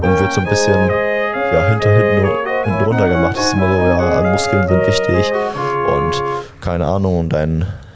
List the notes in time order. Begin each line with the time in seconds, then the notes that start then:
0.00 A#3 C#4 A#4 G5
0.43 G#3 D#4 C5 G#5
0.89 G#4 D#5
1.32 C#4 C#5 F5
1.79 G#3 C5 D#5
2.23 A#3 C#5
2.44 F#4 C5 D#5
2.63 E4 C#5 G#5
2.89 C4 D#4 D#5 F#5
3.08 C#4 E4 C#5
3.33 D#4 F#4 C5 G#5
3.57 C#4 E4 C#5
3.76 C4 D#4 D#5
3.99 G#4 F#5
4.20 C#4 F5
4.45 C#5
4.67 F#3 A#4 D#5
5.10 G#3 G#4 C5
5.33 F#4
5.52 C#3 F4 C#5
5.59 G#4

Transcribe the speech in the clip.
und wird so ein bisschen, ja, hinter, hinten, hinten runter gemacht. Das ist immer so, ja, Muskeln sind wichtig und keine Ahnung, dein,